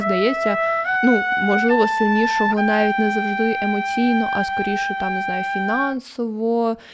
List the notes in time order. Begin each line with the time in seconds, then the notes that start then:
0.00 E5
0.85 F#5
1.69 A5
2.56 G5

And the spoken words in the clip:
здається. Ну, можливо, сильнішого навіть не завжди емоційно, а скоріше там не знаю, фінансово